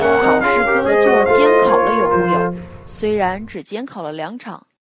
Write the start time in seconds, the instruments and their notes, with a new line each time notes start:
0.00 tuba A#3, trombone C#4, horn A#4, trumpet F#5
0.20 tuba C4, trombone D#4
0.40 tuba C#4, trombone F4, horn G#4, trumpet F5
0.64 trombone G4, horn A#4
0.84 tuba G#3, trombone G#4, horn C5, trumpet D#5
1.06 trombone F#4
1.25 tuba A3, trombone F4, trumpet F5
1.45 trumpet D#5
1.68 tuba A#3, trumpet C#5
1.92 horn A#4
2.10 tuba F3, trumpet C5
2.32 horn A4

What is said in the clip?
考试哥就要监考了，有木有？虽然只监考了两场，